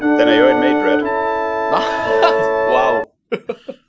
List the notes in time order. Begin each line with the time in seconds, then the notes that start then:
0.00 D4 A4 F#5
1.00 C#4 E4 A5
2.04 A3 C#5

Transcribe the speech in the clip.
Den er jo et med i Dread. Nå, Wow.